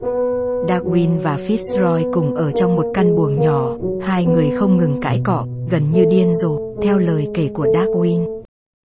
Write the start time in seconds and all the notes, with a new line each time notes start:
0.02 B3
0.84 F#3
1.67 B3
2.53 A#3
2.95 G#3
3.36 A#3
3.81 F#3
4.24 B3
5.08 B2
5.92 A3
6.76 G#3
7.60 A3